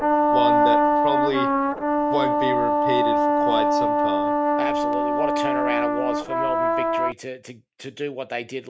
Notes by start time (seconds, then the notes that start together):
0.00 D4
1.31 C#4
1.76 D4
6.25 E4